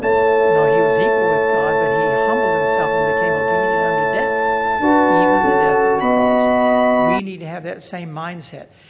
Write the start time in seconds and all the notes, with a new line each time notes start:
0.00 A3 E4 C#5 A5
4.79 D4 F#4 B4
5.41 C#4 A4
6.00 B3 D#5 B5